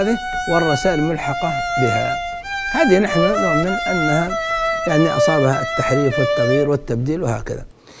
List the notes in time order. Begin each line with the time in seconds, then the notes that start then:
0.00 F#5
1.21 F5
2.43 G5
3.07 D5
3.34 E5
3.67 F5
4.29 E5
4.88 D5
5.52 E5
6.10 D5